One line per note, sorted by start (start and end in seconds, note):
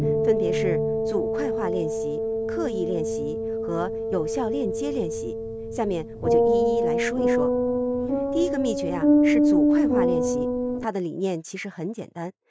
0.00 6.23 A3
6.23 7.15 A#3
7.16 8.08 B3
8.08 9.00 C#4
9.00 9.89 D4
9.89 10.81 B3